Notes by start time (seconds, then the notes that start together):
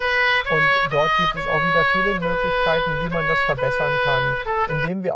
0.00 B4
0.44 C#5
0.90 D#5
1.35 C#5
2.21 B4
3.10 C#5
3.57 B4
4.45 A4
4.68 B4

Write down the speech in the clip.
Und dort gibt es auch wieder viele Möglichkeiten, wie man das verbessern kann, indem wir